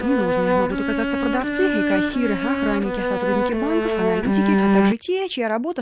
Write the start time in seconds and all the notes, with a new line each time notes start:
0.00 B3
0.70 C#4
1.41 D4
2.12 C#4
2.82 B3
3.52 A3
4.26 G3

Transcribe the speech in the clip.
Ненужными могут оказаться продавцы и кассиры, охранники, сотрудники банков, аналитики, а также те, чья работа